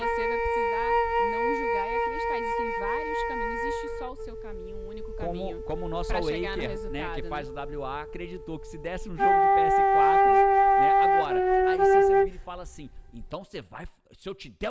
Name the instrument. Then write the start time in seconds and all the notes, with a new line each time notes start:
flute
0.00 A#4
4.09 A4
9.19 G4
11.25 F#4
11.77 G4